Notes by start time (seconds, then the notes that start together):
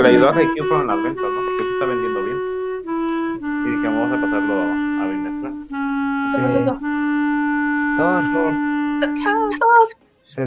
0.00 D4
0.29 E4
0.57 F#4
0.86 E4
1.14 F#4
2.83 E4
3.39 D4
5.69 C#4
6.79 D4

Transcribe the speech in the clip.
le ayudó a Haikyuu fueron las ventas, ¿no? Porque sí está vendiendo bien. Sí. Y dije, vamos a pasarlo a bimestral. ¿Qué está Sí. pasando? Thor. Thor Se